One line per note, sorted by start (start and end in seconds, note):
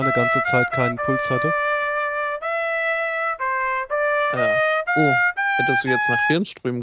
0.00 0.44 E5
0.44 0.69 F5
0.71 0.95 E5
0.97 2.41 D5
2.41 3.38 E5
3.39 3.87 C5
3.89 4.35 D5
4.35 4.84 D#5
4.86 5.35 F5
5.36 5.84 G5
5.85 6.34 G#5